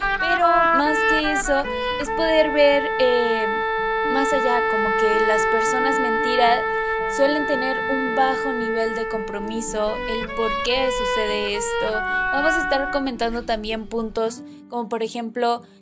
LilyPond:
\new Staff \with { instrumentName = "oboe" } { \time 4/4 \tempo 4 = 146 g'8 fis'8 e'4 a'4 g'8 fis'8 | b'4 a'2.~ | a'1~ | a'1~ |
a'1~ | a'1 | b'4 cis''4 b'2 | ais'4 fis'2. | }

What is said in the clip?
pero más que eso es poder ver eh, más allá, como que las personas mentiras suelen tener un bajo nivel de compromiso, el por qué sucede esto. Vamos a estar comentando también puntos como por ejemplo